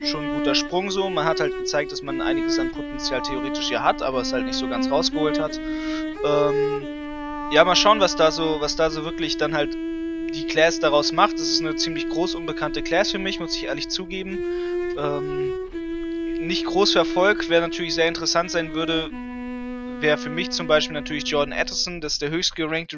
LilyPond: \new Staff \with { instrumentName = "viola" } { \time 4/4 \tempo 4 = 88 d'4 fis'2 e'4 | d'2 c'4. d'8 | dis'4 gis'4 d'2~ | d'4 e'2.~ |
e'1~ | e'4 f'4 fis'4 e'4~ | e'2. dis'4 | b1 | }